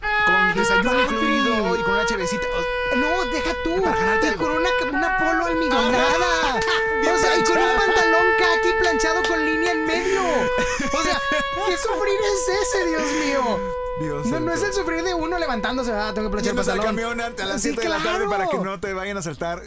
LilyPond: \new Staff \with { instrumentName = "oboe" } { \time 4/4 \tempo 4 = 110 gis'4 ais'8 b'8 cis''4 ais'4 | b'2. a'4 | b'4 fis'4 b'2 | a'1~ |
a'2~ a'8. b'4 cis''16~ | cis''4.~ cis''16 b'2~ b'16~ | b'1~ | b'1 | }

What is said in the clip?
con desayuno incluido y con una chevecita. No, deja tú. Para ganarte y con una, una polo almidonada. o sea, y con un pantalón kaki planchado con línea en medio. O sea, ¿qué sufrir es ese, Dios mío? Dios no, no es el sufrir de uno levantándose, ah, tengo que planchar el pantalón. camión a las 7 de la tarde para que no te vayan a saltar.